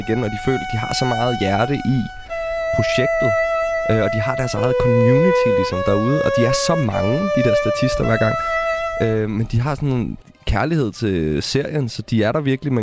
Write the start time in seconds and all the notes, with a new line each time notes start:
0.00 F#5
2.29 E5
4.56 B4
5.71 C#5
6.92 D5
8.02 E5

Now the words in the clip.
igen, og de føler, de har så meget hjerte i projektet. Øh, og de har deres eget community ligesom derude, og de er så mange, de der statister hver gang. Øh, men de har sådan en kærlighed til serien, så de er der virkelig med